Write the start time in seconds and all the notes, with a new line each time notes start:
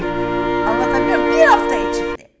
0.00 A#2 D4 F4 A#4
1.10 A#3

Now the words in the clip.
Anlatabiliyor muyum? Bir hafta içinde.